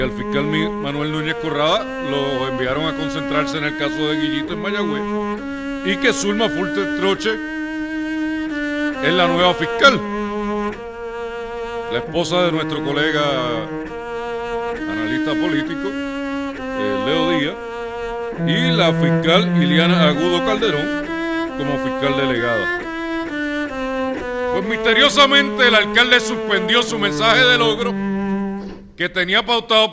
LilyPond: \new Staff \with { instrumentName = "cello" } { \time 4/4 \tempo 4 = 67 gis4 ais4 c'4 cis'4 | dis'4 gis4 cis'4 d'4 | dis'4. d'8 c'8 ais8 gis4 | ais4. dis2 ais8~ |
ais8 dis'4 cis'4 c'4 ais8~ | ais8 e4 f4 c'8 d'8 e'8 | c'4 f'8 e'8 d'8 c'8 b8 a8 | gis4 a4 d4 g4 | }